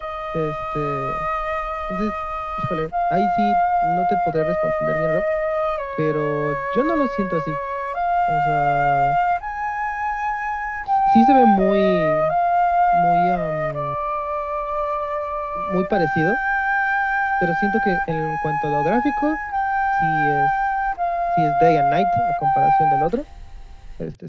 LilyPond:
\new Staff \with { instrumentName = "flute" } { \time 4/4 \tempo 4 = 83 dis''1 | f''2 dis''2 | cis''2. f''4~ | f''4 gis''2 g''4 |
dis''4 f''4. dis''8 d''4~ | d''2 g''2~ | g''4 gis''2 g''4~ | g''4 f''2 g''4 | }